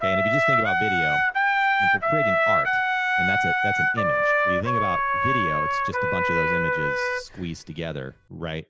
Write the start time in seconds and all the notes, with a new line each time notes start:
0.00 E5
0.64 F#5
1.34 G5
2.01 E5
2.64 F#5
3.96 D5
4.65 C#5
5.92 B4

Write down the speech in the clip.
Okay. And if you just think about video, I mean, if we're creating art, and that's a that's an image. If you think about video, it's just a bunch of those images squeezed together, right,